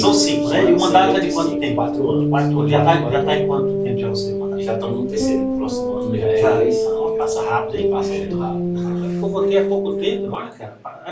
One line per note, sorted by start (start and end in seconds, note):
0.00 2.05 D4
2.05 3.08 D3
3.08 5.15 G3
5.19 5.66 C4
5.66 6.18 B3
6.19 7.74 A3
7.75 8.27 G3
8.29 9.31 F3
9.31 10.34 G3